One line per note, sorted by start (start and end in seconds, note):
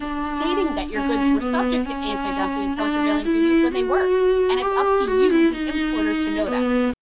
0.00 0.92 D4
0.94 1.40 C#4
1.40 1.85 B3
1.85 2.77 C#4
2.77 3.23 D4
3.25 3.71 E4
3.71 4.61 F#4
4.61 5.07 G4
5.07 5.30 F#4
5.30 5.52 E4
5.52 6.44 D#4
6.46 6.92 B3